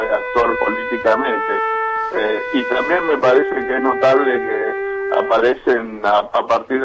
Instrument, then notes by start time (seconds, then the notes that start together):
trumpet
0.00 B4
1.04 A4
2.14 B4
3.22 G4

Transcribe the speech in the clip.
de actuar políticamente. Eh, y también me parece que es notable que aparecen a, partir